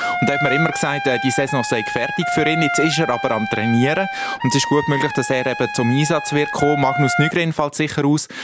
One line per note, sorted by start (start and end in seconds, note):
0.00 0.71 F5
0.71 1.44 G5
1.46 2.20 G#5
2.20 2.91 F5
2.91 4.37 G5
4.39 5.09 A#5
5.09 6.56 G#5
6.58 7.31 F5